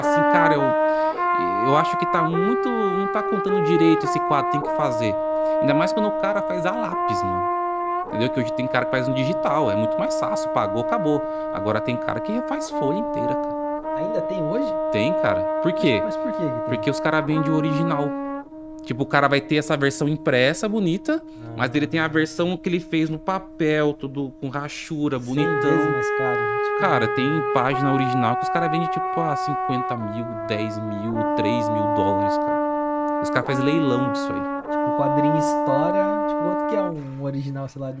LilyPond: \new Staff \with { instrumentName = "trombone" } { \time 4/4 \tempo 4 = 52 d'8 dis'8 f'4 g'4 gis'8 f'8 | dis'2 f'4 dis'4~ | dis'2. d'4 | dis'2. cis'4 |
dis'1~ | dis'2 gis'2 | fis'2 e'4 d'4~ | d'4 cis'4 d'2 | }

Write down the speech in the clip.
assim, cara, eu, eu acho que tá muito. Não tá contando direito esse quadro, tem que fazer. Ainda mais quando o cara faz a lápis, mano. Entendeu? Que hoje tem cara que faz no digital, é muito mais fácil, pagou, acabou. Agora tem cara que refaz folha inteira, cara. Ainda tem hoje? Tem, cara. Por quê? Mas por que que tem? Porque os caras vendem o original. Tipo, o cara vai ter essa versão impressa, bonita, mas ele tem a Ah, versão que ele fez no papel, tudo com rachura, 100 bonitão. vezes mais caro. né? Tipo, Cara, tem página original que os caras vendem tipo a 50 mil, 10 mil, 3 mil dólares, cara. Os caras fazem leilão disso aí. Tipo, quadrinho história. Tipo, quanto que é um original, sei lá, de